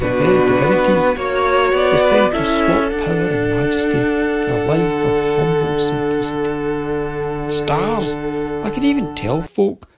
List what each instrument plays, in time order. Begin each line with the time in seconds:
0.00 cello B2, viola D4, violin F#4 B4
0.59 cello B3
1.15 cello A#3, viola F#4, violin C#5
1.73 cello B3, violin D5
2.03 violin B4
2.32 cello C#4, viola E4, violin A4 E5
2.89 viola D4, cello D4, violin F#5
4.67 cello D3